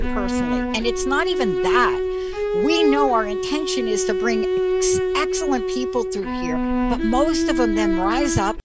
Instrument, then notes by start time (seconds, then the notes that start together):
viola
0.02 B3
0.81 F#4
2.32 G#4
3.10 F#4
6.23 B3
6.99 E4